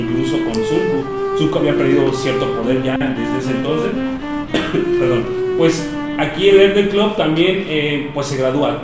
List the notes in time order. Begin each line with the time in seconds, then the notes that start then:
0.00 E4
0.52 A4
1.01 G4
1.58 F4
2.12 G4
2.61 C4
3.16 D4
3.42 C4
3.66 A#3
3.92 C4
4.21 D4
4.48 D#4
4.72 F4
5.23 F#4
5.75 D4
6.30 D#4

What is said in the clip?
incluso con Zunku. Zunku había perdido cierto poder ya desde ese entonces. Perdón. Pues aquí el Elder Club también eh, pues se gradúa.